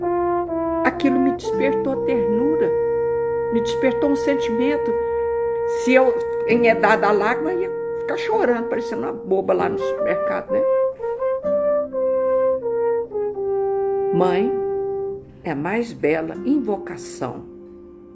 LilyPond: \new Staff \with { instrumentName = "horn" } { \time 4/4 \tempo 4 = 126 f'4 e'4 f'4 a'4 | ais'1~ | ais'1~ | ais'1~ |
ais'1~ | ais'8 c''8 d''4 c''4 ais'8 c''8 | d''4 c''4. ais'4 gis'8 | g'1 | }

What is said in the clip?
Aquilo me despertou ternura, me despertou um sentimento. Se eu enhedar da lágrima, ia ficar chorando, parecendo uma boba lá no supermercado, né? Mãe é a mais bela invocação.